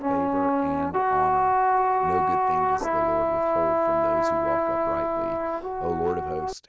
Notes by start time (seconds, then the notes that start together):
0.00 C#4
0.93 F#4
2.83 E4
5.62 F#4